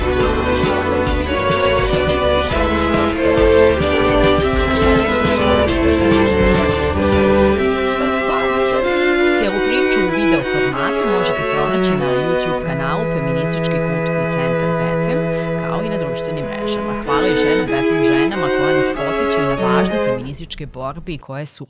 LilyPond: <<
  \new Staff \with { instrumentName = "violin" } { \time 4/4 \tempo 4 = 95 b'2 cis''4 d''4 | e''4 c''4 d''4 e''4~ | e''8 d''8 c''2 b'4 | e''2 f''4 fis''4 |
gis''8 fis''8 e''2 dis''4 | e''1~ | e''2. fis''4 | gis''4 fis''4 e''4 dis''4 | }
  \new Staff \with { instrumentName = "violin" } { \time 4/4 fis'2 cis''4 b'4~ | b'4 a'4 g'4. a'8 | b'4 a'2 g'4~ | g'4 c''4. b'4.~ |
b'4 cis''2 b'4~ | b'1~ | b'2. a'4 | gis'4 c''4 cis''4. c''8 | }
  \new Staff \with { instrumentName = "viola" } { \time 4/4 d'2 fis'2 | e'2 d'4 c'4 | b4 e'4 d'2 | c'4 g'4 f'4 fis'4 |
e'8 fis'8 gis'4 fis'2 | gis'1~ | gis'2. dis'4 | e'4 fis'4 gis'4 a'8 gis'8 | }
  \new Staff \with { instrumentName = "cello" } { \time 4/4 b,4 b4 ais4 b4 | gis4 a4 b4 c'4 | gis4 a8 g8 fis8 d8 g4 | c'2 d'4 dis'4 |
e'8 dis'8 cis'8 b8 a8 fis8 b4 | e1~ | e2 gis4 b4 | e'4 dis'4 cis'4 fis8 gis8 | }
>>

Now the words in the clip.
Ljudi žele, ljudi misle da žele, ljudi žele što se očekuje Šta želiš, šta želiš, šta želiš, šta želiš, šta želiš, šta stvarno želiš Cijelu priču u video formatu možete pronaći na YouTube kanalu Feministički kulturni centar BFM, kao i na društvenim mrežama. Hvala još jednom BFM ženama koje nas podsjećaju na važne feminističke borbe i koje su